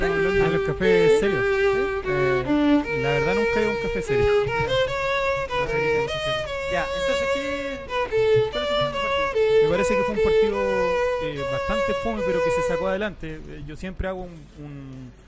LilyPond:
\new Staff \with { instrumentName = "violin" } { \time 4/4 \tempo 4 = 148 g'2 a'4 g'4~ | g'4 fis'4 d'4 ais'4~ | ais'2 gis'4 ais'8 c''8 | cis''4. b'8 ais'4 dis''4 |
cis''2.~ cis''8 b'8 | a'4 d''4 cis''4 a'4 | b'4 a'4 b'2 | cis''2 b'2 | }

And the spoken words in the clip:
Estamos hablando Ah, los cafés ¿Sí? serios. ¿Sí? Eh, la verdad nunca he ido a un café serio. Ya. Ay. sujeto. Ya, entonces, ¿qué, ¿cuál es su opinión del partido? Me parece que fue un partido eh, bastante fome, pero que se sacó adelante. Eh, yo siempre hago un, un,